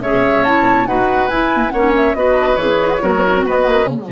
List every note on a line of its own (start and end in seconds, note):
0.00 0.86 C#4
0.00 0.45 G#4
0.00 0.88 C#5
0.00 0.43 E5
0.43 0.86 E4
0.43 0.86 A5
0.86 1.29 D#4
0.86 1.30 F#4
0.86 1.73 B4
0.86 1.28 F#5
1.28 1.72 E4
1.28 1.74 E4
1.28 1.69 G#5
1.69 2.14 A#3
1.69 2.15 C#4
1.69 2.16 C#5
1.69 1.91 F#5
1.96 2.14 E5
2.14 2.56 B3
2.14 2.58 F#4
2.14 3.02 B4
2.14 2.56 D#5
2.56 2.99 E3
2.56 3.01 G#4
2.56 3.42 C#5
3.01 3.46 F#3
3.01 3.87 F#4
3.01 3.45 A#4
3.46 3.68 B3
3.46 3.88 B4
3.46 3.88 D#5
3.68 3.88 A#3